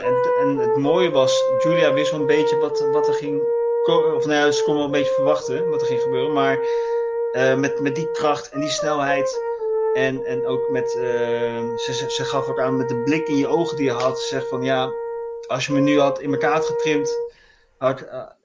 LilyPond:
\new Staff \with { instrumentName = "horn" } { \time 4/4 \tempo 4 = 111 b'4 a'8 b'8 c''2 | ais'4 a'4 ais'2 | a'4 c''4 ais'2~ | ais'2.~ ais'8. dis''16~ |
dis''16 d''8 c''8 ais'8 a'4 ais'4~ ais'16~ | ais'1~ | ais'1~ | ais'4 c''4 ais'2 | }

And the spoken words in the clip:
en, en het mooie was, Julia wist wel een beetje wat, wat er ging ko- Of nou ja, ze kon wel een beetje verwachten wat er ging gebeuren. Maar eh, met, met die kracht en die snelheid. En, en ook met, eh, ze, ze, ze gaf ook aan met de blik in je ogen die je had. Ze zegt van ja, als je me nu had in elkaar had getrimd, had ik, eh,